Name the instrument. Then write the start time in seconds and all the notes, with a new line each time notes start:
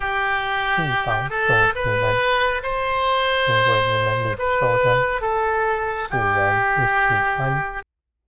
oboe
0.00 G4
1.30 A4
1.75 B4
2.62 C5
4.38 B4
5.21 A4
6.10 G4